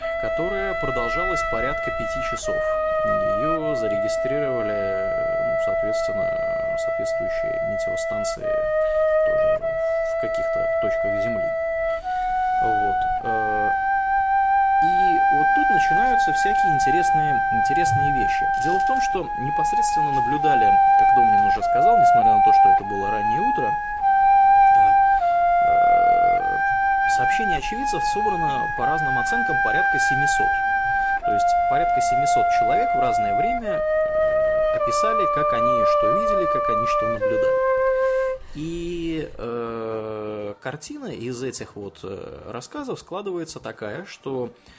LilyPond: \new Staff \with { instrumentName = "flute" } { \time 4/4 \tempo 4 = 50 e''2 dis''4 e''4~ | e''2. dis''4 | e''2 fis''4 g''4~ | g''1 |
gis''4 g''4 f''8 g''8 gis''4 | g''4 f''4 g''4 gis''4 | g''2 f''2 | dis''4 d''2 c''4 | }